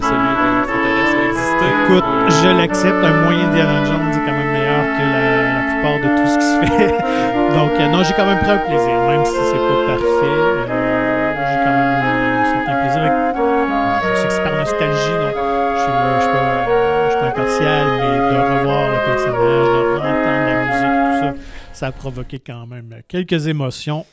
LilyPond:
<<
  \new Staff \with { instrumentName = "flute" } { \time 4/4 \tempo 4 = 90 cis''2 b'4 a'4 | d''4 e''2.~ | e''4 f''2. | g''4 f''4 c''4 cis''4 |
dis''4 f''4 gis''4 f''4 | fis''8 f''8 dis''2 f''4~ | f''4 fis''4 gis''4 f''4 | dis''4 cis''4 dis''4 f''4 | }
  \new Staff \with { instrumentName = "oboe" } { \time 4/4 e'4 a'4 gis'4 e'4 | a'4 b'4 a'2~ | a'2 ais'2~ | ais'2 c''4 ais'4 |
gis'1 | cis''2 c''4 cis''4~ | cis''2 dis''4. cis''8 | c''4 ais'4 gis'2 | }
  \new Staff \with { instrumentName = "clarinet" } { \time 4/4 cis'8 d'8 e'4. d'8 cis'4 | d'2. cis'4~ | cis'4 d'4. dis'8 f'8 d'8 | dis'4 f'2. |
dis'4 cis'4 dis'4 cis'8 dis'8 | cis'4 ais'4 gis'2~ | gis'4 ais'4 gis'2~ | gis'8 fis'8 f'4 dis'4 cis'4 | }
  \new Staff \with { instrumentName = "bassoon" } { \time 4/4 a,8 b,8 cis8 d8 e4 a,4 | fis4 g4 a2~ | a4 d'4 ais8 c'8 d'8 ais8 | dis'4 ais4 a4 ais4 |
c'4 cis'4 c'4 cis'8 c'8 | ais8 gis8 fis4 gis4 cis4 | c'4 ais4 c'4 cis'4 | gis4 ais4 c'4 cis'4 | }
>>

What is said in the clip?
celui avec les extraterrestres a existé Écoute, ou, euh, je l'accepte. Un moyen Indiana Jones est quand même meilleur que la, la plupart de tout ce qui se fait. Donc, euh, non, j'ai quand même pris un plaisir, même si c'est pas parfait. euh, j'ai quand même eu un, certain plaisir. avec- je sais que c'est par nostalgie, donc je suis, je suis pas, euh, suis pas impartial, mais de revoir le personnage, de entendre la musique tout ça, ça a provoqué quand même quelques émotions.